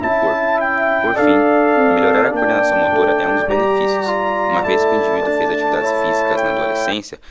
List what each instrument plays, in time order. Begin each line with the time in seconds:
0.00 tuba C#4, trombone E4, horn E5, trumpet A5
0.60 trumpet G5
1.14 tuba D4, trombone A4, horn D5, trumpet F5
1.75 tuba C4
2.29 tuba A#3, trombone D4, trumpet G5
2.91 tuba A3
3.48 tuba G3, trombone G4, trumpet A#5
4.06 trombone F4
4.62 tuba A3, trombone E4, trumpet A5
5.24 trombone D4
5.79 trombone E4, horn C#5
6.36 trumpet G5